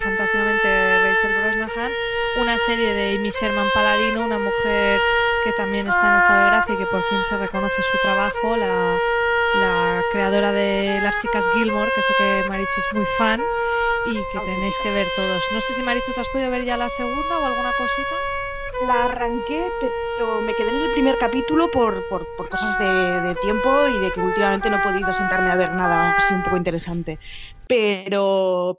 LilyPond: \new Staff \with { instrumentName = "oboe" } { \time 4/4 \tempo 4 = 72 a'2 ais'2 | c''4 ais'2 f'4 | ais'4 c''4 ais'2~ | ais'4 gis'8 ais'8 c''4 cis''8 c''8 |
ais'4 c''2. | cis''2~ cis''8 b'8 ais'4~ | ais'2. fis'4 | b'4 a'8 g'8 fis'4 g'4 | }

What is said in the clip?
fantásticamente Rachel Brosnahan, una serie de Amy Sherman Paladino, una mujer que también está en estado de gracia y que por fin se reconoce su trabajo, la, la creadora de Las Chicas Gilmore, que sé que Marichu es muy fan y que tenéis que ver todos. No sé si Marichu, ¿te has podido ver ya la segunda o alguna cosita? La arranqué, pero pero me quedé en el primer capítulo por, por, por cosas de, de, tiempo y de que últimamente no he podido sentarme a ver nada así un poco interesante. Pero,